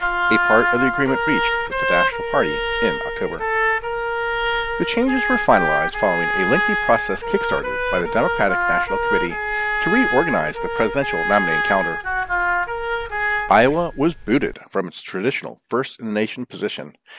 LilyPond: \new Staff \with { instrumentName = "oboe" } { \time 4/4 \tempo 4 = 142 f'2~ f'8 ais'4. | c''4 ais'2. | a'4 ais'2. | gis'4 g'4 gis'2~ |
gis'4 ais'4 b'4 ais'4 | f'4 ais'4 gis'2~ | gis'4 ais'4 gis'2~ | gis'8 fis'8 f'4 ais'4 gis'4 | }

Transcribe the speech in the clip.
a part of the agreement reached with the National Party in October. The changes were finalized following a lengthy process kickstarted by the Democratic National Committee to reorganize the presidential nominating calendar. Iowa was booted from its traditional first in the nation position